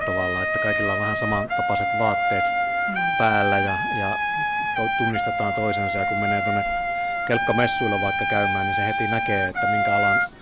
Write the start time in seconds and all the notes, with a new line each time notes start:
0.00 D#5
1.49 F5
2.95 G5
3.67 G#5
4.75 G5
5.13 F5
7.30 G5
9.55 F5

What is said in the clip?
tavalla, että kaikilla on vähän samantapaiset vaatteet mm. päällä ja, ja to, tunnistetaan toisensa ja kun menee tuonne kelkkamessuilla vaikka käymään, niin se heti näkee, että minkä alan